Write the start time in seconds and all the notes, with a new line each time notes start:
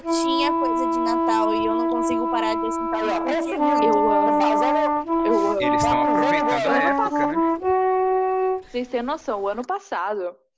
0.00 E4
3.53 D4
5.04 E4
5.57 D4
6.61 C#4
7.09 D4
7.32 E4
7.59 F#4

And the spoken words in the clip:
tinha coisa de Natal e eu não consigo parar de assistir. Aí, ó, consumismo. Eu tô, amo. tô fazendo Eu amo. Eles estão aproveitando a época, né? Pra vocês terem noção, o ano passado,